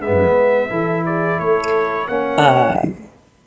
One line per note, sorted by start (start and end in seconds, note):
0.00 0.69 G#3
0.00 0.69 B3
0.00 0.70 B4
0.00 1.04 E5
0.69 1.39 E3
0.69 2.07 E4
0.69 1.04 A4
1.05 1.38 G#4
1.05 1.39 D5
1.38 2.08 A3
1.38 2.07 A4
1.38 2.07 C#5
2.07 2.76 A#3
2.07 2.76 C#4
2.07 2.76 C#5
2.07 2.76 F#5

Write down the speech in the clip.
Mhm. Uh,